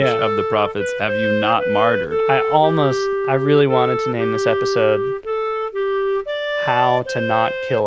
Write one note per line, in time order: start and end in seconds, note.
0.00 0.76 A4
0.78 1.04 B4
1.06 1.57 C5
1.57 2.08 B4
2.08 2.60 A4
2.61 3.65 G4
3.66 4.16 A4
4.16 5.21 G4
5.23 5.72 A4
5.72 6.24 G4
6.25 7.03 D5
7.05 7.83 C5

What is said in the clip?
Yeah. of the prophets have you not martyred?" I almost, I really wanted to name this episode how to not kill